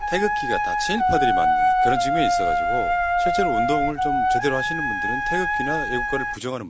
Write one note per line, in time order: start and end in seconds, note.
0.00 0.97 G#5
0.97 1.95 F#5
1.95 3.92 F5
3.95 4.38 F#5
4.38 6.35 G#5